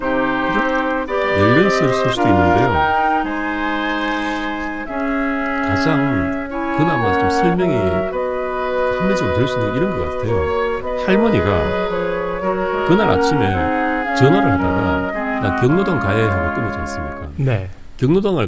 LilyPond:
<<
  \new Staff \with { instrumentName = "flute" } { \time 4/4 \tempo 4 = 111 c''2 d''4 dis''4 | f''4 g''4 gis''2~ | gis''4 e''2. | gis''4 fis''4 e''4 dis''4~ |
dis''2. cis''4 | dis''2 cis''2 | fis''2 f''4 dis''4~ | dis''4 cis''2. | }
  \new Staff \with { instrumentName = "oboe" } { \time 4/4 g'2 d''4. c''8 | ais'2 c''2~ | c''4 gis'2. | cis''2 ais'4 b'4~ |
b'2. cis''4 | b'2. ais'4~ | ais'4 gis'2 ais'4 | gis'8 fis'8 f'2. | }
  \new Staff \with { instrumentName = "clarinet" } { \time 4/4 dis'2 g'2 | f'4 dis'2.~ | dis'4 cis'2. | e'4 cis'4 fis'2~ |
fis'1~ | fis'4 gis'2 fis'4 | cis'4 dis'4 cis'2 | c'4 gis2. | }
  \new Staff \with { instrumentName = "bassoon" } { \time 4/4 c4 c'4 b4 c'4 | d'4 dis'4 gis2~ | gis4 cis'2.~ | cis'4 ais4 fis4 b4~ |
b2. ais4 | b8 ais8 gis8 fis8 f4 fis8 gis8 | ais4 c'4 cis'4 fis4 | gis4 cis2. | }
>>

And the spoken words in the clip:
그죠? 열려 있었을 수도 있는데요. 가장 그나마 좀 설명이 합리적으로 될수 있는 건 이런 것 같아요. 할머니가 그날 아침에 전화를 하다가 나 경로당 가야 해 하고 끊었지 않습니까? 네. 경로당을